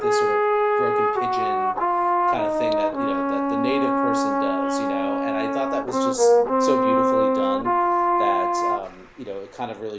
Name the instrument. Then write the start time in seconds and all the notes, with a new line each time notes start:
trombone
0.00 G#4
1.16 F#4
1.79 F4
2.36 D#4
2.93 C#4
5.91 C4
6.16 A#3
6.48 C4
7.64 F4